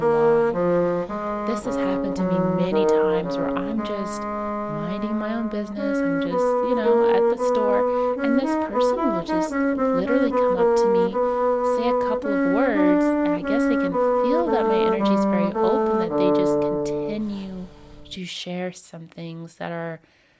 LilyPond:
\new Staff \with { instrumentName = "bassoon" } { \time 4/4 \tempo 4 = 112 ais4 f4 gis4 cis4 | fis4 dis4 cis4 gis4~ | gis2~ gis8. cis'4 b16~ | b8. ais4 b4. cis'8 dis'16~ |
dis'16 b8 e'8 dis'8 cis'8 c'8 cis'8 b8 ais16~ | ais8. b2 cis'4 d'16~ | d'4 cis'4 b4 a4 | g4 a4 d2 | }